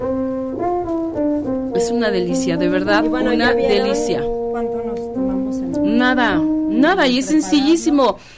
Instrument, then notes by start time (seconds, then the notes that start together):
tuba
0.00 C4
0.59 F4
0.84 E4
1.14 D4
1.44 C4
1.71 A#3
2.28 C4
2.55 D4
2.85 D#4
3.43 A#3
5.14 C4
5.72 D4
6.31 D#4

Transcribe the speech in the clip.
Es una delicia, de verdad, bueno, una ¿ya vieron delicia. ¿Cuánto nos tomamos en Nada, nada, y es sencillísimo.